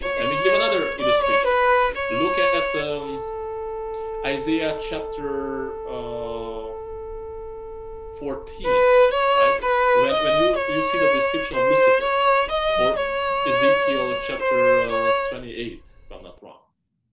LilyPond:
\new Staff \with { instrumentName = "violin" } { \time 4/4 \tempo 4 = 125 cis''2 d''8 cis''8 b'4 | cis''2 a'2~ | a'1~ | a'1~ |
a'2 b'4 cis''4 | b'4 dis''4 cis''2 | c''4 cis''4 dis''4 cis''4~ | cis''2 c''4 cis''4 | }